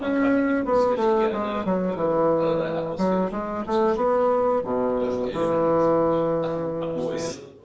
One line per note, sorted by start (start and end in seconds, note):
0.00 0.65 C#4
0.65 0.96 B3
0.96 1.29 A3
1.32 1.65 G#3
1.65 1.95 F#3
1.95 2.95 E3
2.98 3.31 F#3
3.31 3.64 G#3
3.66 3.96 A3
3.96 4.62 B3
4.64 5.30 B2
5.33 7.33 E3